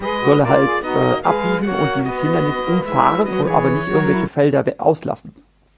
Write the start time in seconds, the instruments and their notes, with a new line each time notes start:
0.00 cello G#3, saxophone G#4 B4, oboe D#5
0.19 saxophone F#4
0.41 cello A#3, saxophone F4 A#4, oboe D5
0.63 saxophone G#4
0.81 cello B3, saxophone D#4 F#4, oboe D#5
1.04 cello A#3
1.23 cello G#3, saxophone G#4 B4, oboe F5
1.61 cello A#3, saxophone F#4 C#5, oboe F#5
2.04 cello B3, saxophone B4, oboe D#5
2.63 cello A#3
2.84 cello G#3, saxophone E4, oboe E5
3.24 cello F#3, saxophone F#4, oboe D#5
3.44 cello E3, saxophone G#4, oboe C#5
3.87 cello F#3, saxophone F#4 A#4
4.08 saxophone E4